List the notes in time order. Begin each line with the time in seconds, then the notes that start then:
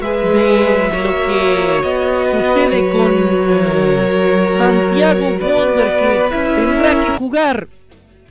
0.00 G#3 G#4 B4 E5
0.91 A#3 F#4 C#5
1.82 B3 D#5
2.27 B4
2.69 F#3 C#5
3.61 A#4
5.39 B3 B4 D5
6.29 C#4 E4 E5
6.75 A#4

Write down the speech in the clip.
de lo que sucede con eh, Santiago Wonder que tendrá que jugar